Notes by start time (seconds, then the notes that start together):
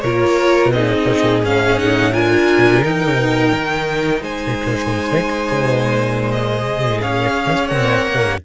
0.00 A#3 F4 A#4 C#5
0.71 C4 D#4 G#4 D#5
1.43 C#4 F5
1.77 D#4 F#5
2.11 D4 F4 A#4 G#5
2.83 D#4 G5
3.52 D#3
4.21 G#3 C5 G#5
6.31 G#4 D#5
7.01 C#4 C#5 F5
7.67 C4 A#4 F#5
8.07 A#3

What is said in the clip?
hvis personen har tørr hud og sirkulasjonsvekt og ujevn rytme, så kan det føre